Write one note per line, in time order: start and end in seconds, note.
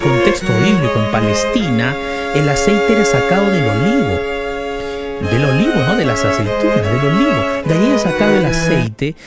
0.00 0.38 A#3
0.00 0.41 F4
0.00 0.18 A#4
0.00 0.39 C#5
0.19 0.39 C5
0.40 0.78 F#3
0.40 0.81 A#4
0.40 1.21 C#5
0.40 0.80 F#5
0.78 1.59 G#3
0.78 8.05 G#4
0.78 1.59 D#5
1.21 1.61 C5
1.59 5.21 C#4
1.59 5.23 C#5
1.59 5.22 F5
5.21 6.02 C4
5.21 6.03 D#5
5.21 5.63 G#5
5.64 6.04 F#5
6.03 6.44 C#4
6.03 6.43 C#5
6.03 6.45 E5
6.44 6.84 G#3
6.44 6.83 C5
6.44 6.83 D#5
6.83 7.64 C#4
6.83 7.62 C#5
6.83 7.64 E5
7.62 8.04 G#3
7.62 8.83 B4
7.62 8.05 D#5
8.05 8.44 D#3
8.05 8.45 F#4
8.05 8.45 F#5
8.44 8.84 E3
8.44 8.65 E4
8.44 8.86 G#5
8.65 8.85 D#4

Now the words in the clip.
contexto bíblico en Palestina, el aceite era sacado del olivo del olivo, ¿no? De las aceitunas, del olivo. De allí es sacado el aceite